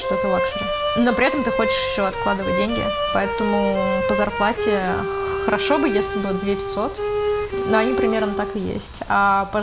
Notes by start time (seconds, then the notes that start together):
0.00 C5
0.51 D5
1.05 C5
2.11 A#4
2.41 C5
2.68 D5
3.21 A#4
3.74 C5
4.28 A#4
4.55 G#4
4.85 G4
6.95 G#4
7.50 G4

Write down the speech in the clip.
что это luxury. Но при этом ты хочешь еще откладывать деньги. Поэтому по зарплате хорошо бы, если бы 2500 но они примерно так и есть. А по